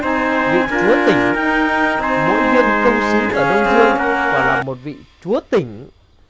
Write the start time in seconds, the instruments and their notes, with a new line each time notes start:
0.00 cello C4, saxophone D#4, trumpet C5, clarinet G#5
0.69 cello D4, saxophone F4, trumpet A#4
1.34 cello D#4, saxophone D#4, clarinet G5
1.98 cello C4, trumpet C5, clarinet G#5
2.63 cello G#3
3.31 saxophone C#4, cello C#4, trumpet G#4, clarinet F5
3.64 cello C4
3.96 cello A#3, trumpet A#4, clarinet F#5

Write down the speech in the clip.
Vị chúa tỉnh mỗi viên công sứ ở Đông Dương quả là một vị chúa tỉnh,